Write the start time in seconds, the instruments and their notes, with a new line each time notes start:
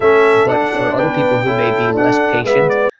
0.00 tuba A3, trombone C#4, horn A4, trumpet E5
0.47 tuba D4, trombone D4, trumpet F#5
0.73 tuba C#4
0.96 tuba B3, horn B4, trumpet G5
1.46 tuba C#4, trombone E4, horn A4
1.93 tuba D4, trombone D4, trumpet F#5
2.42 tuba G#3, trombone B3, horn B4, trumpet E5
2.69 trumpet D5